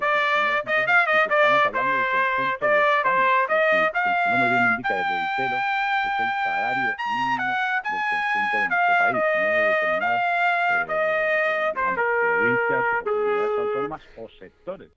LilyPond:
\new Staff \with { instrumentName = "trumpet" } { \time 4/4 \tempo 4 = 138 d''4. dis''8 f''8 dis''8 d''4 | c''2 d''4 c''4 | dis''4 f''2 g''4~ | g''1 |
ais''4 fis''4 gis''2 | f''4 dis''2 f''4~ | f''4 dis''2 c''8 ais'8~ | ais'2 gis'2 | }